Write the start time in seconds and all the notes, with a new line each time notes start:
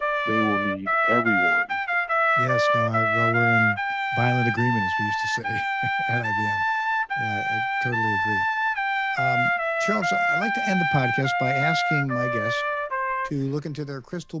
0.00 D5
0.85 E5
1.24 F5
1.68 G5
1.87 F5
2.08 E5
2.48 D5
2.93 E5
3.33 F5
3.76 G5
4.56 A5
5.43 G5
6.23 A5
7.09 G5
7.92 A5
8.75 G5
9.17 F5
9.58 E5
10.01 F5
10.41 G5
11.23 F5
12.09 D5
12.90 C5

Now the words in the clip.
They will need everyone. Yes, no, I, well, we're in violent agreement, as we used to say at IBM. Yeah, I, I totally agree. Um, Charles, I'd like to end the podcast by asking my guests to look into their crystal